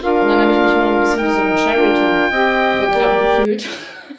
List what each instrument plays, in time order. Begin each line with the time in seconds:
0.00 bassoon D4, saxophone F4, clarinet A#4, oboe F5
1.17 bassoon D#4, saxophone D#4, oboe G5
1.74 bassoon D4, saxophone F4
2.30 bassoon C4, saxophone G4, clarinet D#5
2.90 bassoon A#3, clarinet D5